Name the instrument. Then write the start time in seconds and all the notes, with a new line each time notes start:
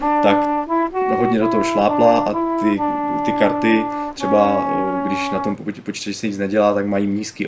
saxophone
0.00 D4
0.66 E4
0.90 F#4
1.36 E4
1.85 D4
2.30 E4
2.75 D4
4.15 C#4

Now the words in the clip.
tak hodně do toho šlápla a ty, ty karty třeba, eh, když na tom poč- počítači se nic nedělá, tak mají nízký